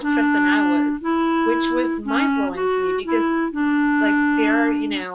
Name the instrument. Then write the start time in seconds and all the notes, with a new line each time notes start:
clarinet
0.00 D4
1.00 E4
2.02 C#4
2.53 F#4
3.03 E4
3.52 D4